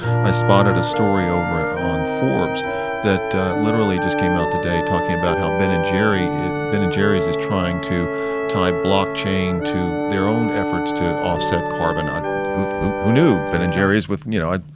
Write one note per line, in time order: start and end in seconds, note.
0.00 0.89 A#2
0.00 1.78 D4
0.00 0.87 F4
0.00 0.88 A#4
0.90 1.77 A#3
0.90 3.05 A#4
0.90 1.76 F5
1.76 2.64 C4
1.76 2.62 D#4
1.76 3.49 G5
2.62 3.51 C#4
2.62 3.48 E4
3.05 5.22 A4
3.48 6.96 D4
3.48 4.36 D4
3.48 3.92 F#5
3.96 4.39 G5
4.36 5.23 F#3
4.36 5.26 A5
5.24 6.11 G3
5.24 6.12 B4
5.24 6.12 G5
6.12 6.98 D3
6.12 12.22 A4
6.12 6.99 F#5
6.97 9.58 A3
6.97 9.58 C#4
6.97 9.61 E5
9.58 11.32 D4
9.58 13.93 D4
9.58 11.35 F#5
11.34 12.20 F#3
11.34 12.22 A5
12.20 13.93 G3
12.20 13.93 B4
12.20 13.93 G5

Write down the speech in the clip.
I spotted a story over on Forbes that uh, literally just came out today talking about how Ben and Jerry Ben and Jerry's is trying to tie blockchain to their own efforts to offset carbon. I, who, who, who, knew Ben and Jerry's with you know I,